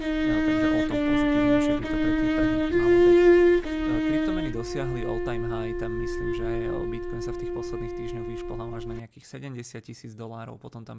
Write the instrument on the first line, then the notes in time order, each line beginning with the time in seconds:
viola
0.00 D#4
0.91 D4
1.83 D#4
2.71 F4
3.64 D#4
4.53 F4